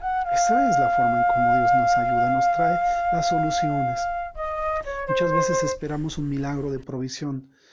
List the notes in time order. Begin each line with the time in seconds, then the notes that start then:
0.00 F#5
0.24 F5
4.35 D#5
4.84 C#5
5.07 C5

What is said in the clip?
Esa es la forma en cómo Dios nos ayuda, nos trae las soluciones. Muchas veces esperamos un milagro de provisión,